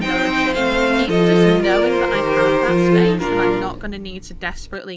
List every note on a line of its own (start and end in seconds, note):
0.00 0.55 C4
0.00 0.53 D#4
0.00 1.07 C5
0.00 0.54 G5
0.54 1.08 A3
0.54 1.07 C4
0.54 1.07 F5
1.07 1.60 F3
1.07 2.13 F4
1.07 1.61 A4
1.07 1.62 D#5
1.60 2.12 A#3
1.60 2.91 A#4
1.60 1.89 D5
1.89 3.17 C5
2.12 2.65 D#3
2.12 2.66 G4
2.66 3.20 F3
2.66 3.05 F4
2.91 3.17 A4
3.05 3.18 D#4
3.17 3.76 A#2
3.17 3.72 D4
3.17 3.73 F4
3.17 3.70 A#4